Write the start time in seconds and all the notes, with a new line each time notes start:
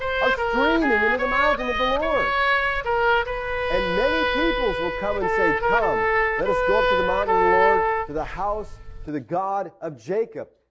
0.00 C5
0.37 A#4
0.81 G#4
1.18 C#5
1.58 D#5
2.01 C#5
2.84 A#4
3.25 B4
5.21 A4
5.61 A#4
5.81 A4
6.44 B4
7.26 A4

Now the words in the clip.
are streaming into the mountain of the Lord. And many peoples will come and say, Come, let us go up to the mountain of the Lord, to the house, to the God of Jacob.